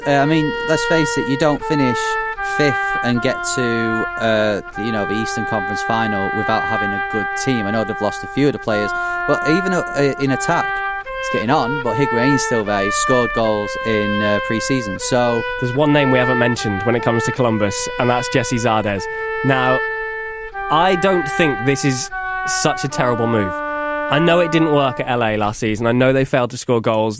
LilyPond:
\new Staff \with { instrumentName = "oboe" } { \time 4/4 \tempo 4 = 76 ais'2 a'4 g'4 | f'2 g'2~ | g'2. f'4~ | f'4 g'4 c''8 ais'8 a'4 |
d''4 c''2 b'4 | a'4 g'8 a'8 b'2 | a'2 g'2 | fis'4 d'2. | }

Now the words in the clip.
Uh, I mean, let's face it. You don't finish fifth and get to uh, the, you know the Eastern Conference final without having a good team. I know they've lost a few of the players, but even uh, in attack, he's getting on. But Higuain's still there. He's scored goals in uh, pre-season. So there's one name we haven't mentioned when it comes to Columbus, and that's Gyasi Zardes. Now, I don't think this is such a terrible move. I know it didn't work at LA last season. I know they failed to score goals.